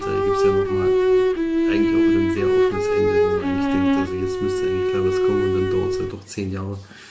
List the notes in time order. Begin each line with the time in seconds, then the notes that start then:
0.00 G4
0.65 F#4
1.35 E4
2.36 F#4
2.71 G#4
3.41 C#4
4.05 F#4